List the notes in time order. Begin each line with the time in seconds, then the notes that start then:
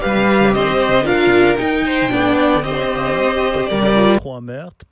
0.00 G3 G4 B4 F5
0.53 C4 C5 D#5
1.04 D4 F4 A#4 F5
1.57 D#4 G5
1.85 C5
2.08 B3 D4 D5
2.62 C4 G4 C5 D#5
3.65 G3 A#4 D5
3.95 F4